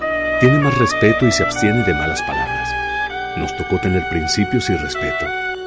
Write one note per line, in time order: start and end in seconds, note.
0.00 0.61 D#5
0.61 0.89 C#5
0.89 1.20 D#5
1.21 1.52 E5
1.54 2.16 F#5
2.16 2.31 G#5
2.31 2.47 A5
2.47 3.08 G#5
3.09 4.94 F#5
4.94 5.25 E5
5.25 5.55 F#5